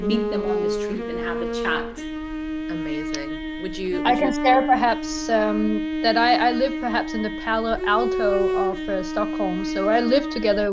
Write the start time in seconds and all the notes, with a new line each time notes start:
0.00 G#3
0.97 A#3
1.97 D#4
3.90 D4
4.87 D#4
7.77 F#4
8.73 D#4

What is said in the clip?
meet them on the street and have a chat. Amazing. Would you? Would I can you... share perhaps um, that I, I live perhaps in the Palo Alto of uh, Stockholm. So I live together